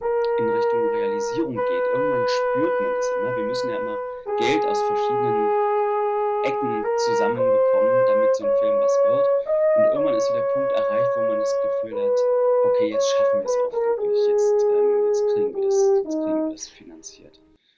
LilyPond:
\new Staff \with { instrumentName = "horn" } { \time 4/4 \tempo 4 = 116 ais'2. b'4~ | b'1~ | b'16 gis'2.~ gis'8.~ | gis'4~ gis'16 ais'4 c''4.~ c''16~ |
c''16 cis''2 dis''4 cis''8.~ | cis''2. b'4~ | b'4 cis''4 b'8 ais'8 gis'4~ | gis'2 g'4 dis'4 | }